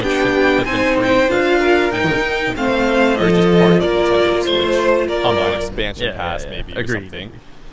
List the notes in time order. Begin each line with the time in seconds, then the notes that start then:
0.00 B3 D4 G4 G5
0.64 C4 D#4 C5 G#5
1.02 G5
1.27 D4 F4 F5
1.59 A#4
1.90 D#4 G5
2.56 A3 C4 C5 F5
3.16 F3 F4 A4 D#5
3.79 A#3 A#4 D5
4.44 A3 C5
5.07 A#3 A#4 D5